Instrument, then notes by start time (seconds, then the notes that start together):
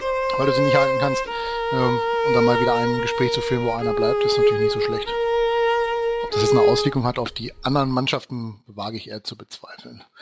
violin
0.00 C5
1.25 A#4
3.78 G#4
5.05 A#4
6.30 G#4